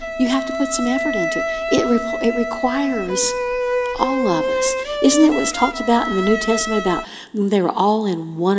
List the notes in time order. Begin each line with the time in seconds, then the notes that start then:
0.00 E5
3.08 B4
3.96 C5
4.84 D5
5.31 E5
5.53 F5
5.73 E5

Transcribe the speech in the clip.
You have to put some effort into it. It, re- it requires all of us. Isn't it what's talked about in the New Testament about they were all in one